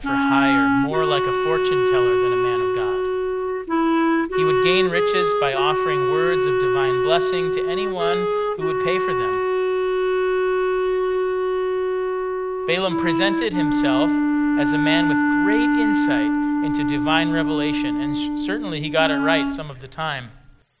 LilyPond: \new Staff \with { instrumentName = "clarinet" } { \time 4/4 \tempo 4 = 98 cis'4. fis'2~ fis'8~ | fis'2 e'4 fis'4 | gis'4 fis'2.~ | fis'4 gis'4 fis'2~ |
fis'1~ | fis'4 e'4 d'2~ | d'1~ | d'2. cis'4 | }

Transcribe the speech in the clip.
for hire, more like a fortune teller than a man of God. He would gain riches by offering words of divine blessing to anyone who would pay for them. Balaam presented himself as a man with great insight into divine revelation, and certainly he got it right some of the time